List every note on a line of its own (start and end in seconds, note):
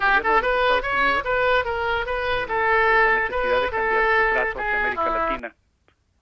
0.00 0.20 G4
0.23 0.41 A4
0.41 0.82 B4
0.82 1.23 C#5
1.24 1.64 B4
1.64 2.06 A#4
2.06 2.47 B4
2.48 3.30 A4
3.30 3.71 B4
3.71 4.54 A4
4.57 4.95 G#4
4.95 5.37 E4